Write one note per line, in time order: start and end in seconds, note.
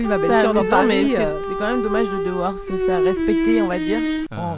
0.03 0.53 G4
0.53 1.06 A4
1.08 2.67 G4
2.67 3.16 F#4
3.16 3.69 E4
3.72 4.25 D#4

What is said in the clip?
vu ma belle-sœur dans Paris. mais c'est- euh, c'est quand même dommage de devoir se faire respecter, on va dire, en-